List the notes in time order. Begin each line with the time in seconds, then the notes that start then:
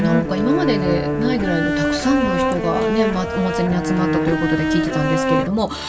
0.00 E3
0.24 D3
1.43 D4
2.01 C4
2.56 A3
3.13 A#3
3.70 D#3
4.30 D#4
4.90 C4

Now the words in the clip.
なんか今まででないぐらいのたくさんの人がね、ま、お祭りに集まったということで聞いてたんですけれども